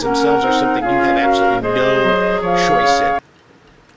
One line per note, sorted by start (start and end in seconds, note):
0.00 0.40 A#3
0.00 0.41 C#4
0.00 0.80 A#4
0.00 0.81 F#5
0.40 0.80 C4
0.40 0.82 D#4
0.80 1.62 C#4
0.80 1.20 F4
0.80 1.20 G#4
0.80 1.61 F5
1.20 1.60 F#4
1.20 1.61 A#4
1.61 2.02 G#3
1.61 3.19 G#4
1.61 2.41 C5
1.61 2.41 D#5
2.03 2.41 F#3
2.41 2.81 F3
2.41 3.19 C#5
2.41 3.19 F5
2.81 3.19 C#3